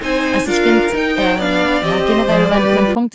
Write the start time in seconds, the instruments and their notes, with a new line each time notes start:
0.00 cello C4, viola D#4, violin C5 G#5
0.44 cello D4, viola F4, violin A#4 F5
0.93 viola D#4, cello D#4, violin G5
1.15 violin C5
1.36 cello B3, viola D4, violin D5 F5
1.81 cello C4, viola G4, violin D#5
2.06 violin C5
2.27 cello F3, viola G#4, violin D5
2.50 cello G3, viola G4, violin B4
2.86 viola F4